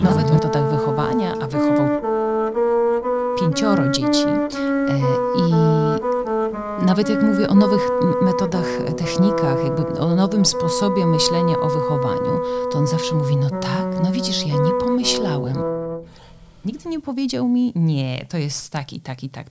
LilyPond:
\new Staff \with { instrumentName = "bassoon" } { \time 4/4 \tempo 4 = 120 a2. d'4 | a4 ais4 b4 cis'4 | d'4 cis'4 b4 a4 | b8 a8 gis4 cis'4 b4~ |
b4 b,4 e2~ | e4 b2.~ | b2. fis4~ | fis4 b4 b,4 e4 | }